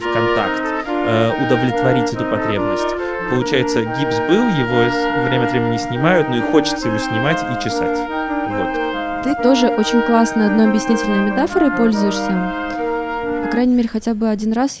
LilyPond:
<<
  \new Staff \with { instrumentName = "flute" } { \time 4/4 \tempo 4 = 141 d''4 dis''4 f''4 g''4 | f''4 dis''4 d''4 c''4 | ais'4 g''2 f''4~ | f''2 g''2 |
gis''8 g''8 f''2 g''4~ | g''4 f''2 g''4~ | g''2. f''4 | dis''8 f''2.~ f''8 | }
  \new Staff \with { instrumentName = "oboe" } { \time 4/4 ais'4. a'8 ais'2~ | ais'4. a'8 ais'4 a'4 | ais'1~ | ais'1 |
c''2 ais'2 | c''2 ais'2~ | ais'4 c''2 f'4 | ais'4 c''4 ais'4. gis'8 | }
  \new Staff \with { instrumentName = "clarinet" } { \time 4/4 f'4 dis'4 f'4 dis'4 | d'4 dis'4 f'4. dis'8 | d'4 dis'2 d'4~ | d'2 dis'2~ |
dis'2 d'4 dis'4~ | dis'2 d'4 dis'4~ | dis'2. d'4 | dis'2. d'4 | }
  \new Staff \with { instrumentName = "bassoon" } { \time 4/4 ais4 c'4 d'4 dis'4 | ais4 c'4 d'8 dis'8 f'8 f8 | ais4 dis2 ais4~ | ais2 dis'4 d'4 |
c'4 gis4 ais4 dis'8 d'8 | c'8 ais8 gis4 ais4 dis4 | dis'8 d'8 c'8 ais8 gis8 g8 gis8 f8 | g4 gis4 ais2 | }
>>